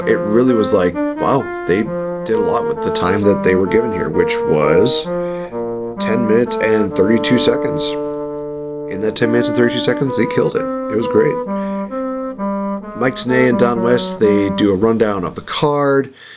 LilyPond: \new Staff \with { instrumentName = "bassoon" } { \time 4/4 \tempo 4 = 131 f4 c'4 d'8 dis'8 f'4 | f4 ais4 a4 g4 | a4 ais4 dis4 f4 | ais,4 g4 a4 d4~ |
d1 | d'2 b4 c'4 | b4 g4 c'4 g4 | gis4 a8 g8 fis4 g4 | }